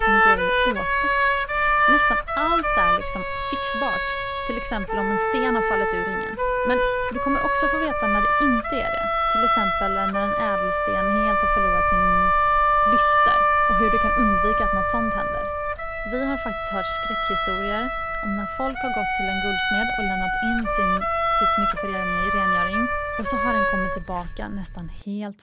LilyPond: \new Staff \with { instrumentName = "oboe" } { \time 4/4 \tempo 4 = 80 a'8 b'8 cis''4 d''4 e''8 d''8 | cis''2~ cis''8 a'4.~ | a'8 b'4 cis''4 d''4 e''8~ | e''4. d''2~ d''8~ |
d''1~ | d''4 e''2.~ | e''4 fis''2~ fis''8 d''8 | e''4 d''2 cis''4 | }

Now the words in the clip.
som går att göra åt det. Nästan allt är liksom fixbart. Till exempel om en sten har fallit ur ringen. Men du kommer också få veta när det inte är det. Till exempel när en ädelsten helt har förlorat sin lyster och hur du kan undvika att något sånt händer. Vi har faktiskt hört skräckhistorier om när folk har gått till en guldsmed och lämnat in sin sitt smycke för rengöring och så har den kommit tillbaka nästan helt